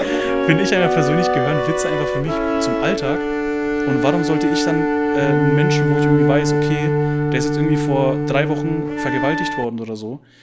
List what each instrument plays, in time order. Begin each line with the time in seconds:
0.00 double bass A#3, clarinet D4 C#5, viola F#4
0.22 clarinet C#4
0.75 clarinet B3 D5, double bass B3
1.49 clarinet F#4, viola B4
2.25 double bass C#4, clarinet E4 E5, viola A4
2.97 double bass D4, clarinet D4 F#5
5.20 double bass D3
8.88 double bass D4
8.95 clarinet A5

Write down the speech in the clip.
finde ich einfach persönlich gehören Witze einfach für mich zum Alltag. Und warum sollte ich dann äh, einen Menschen, wo ich irgendwie weiß, okay, der ist jetzt irgendwie vor drei Wochen vergewaltigt worden oder so,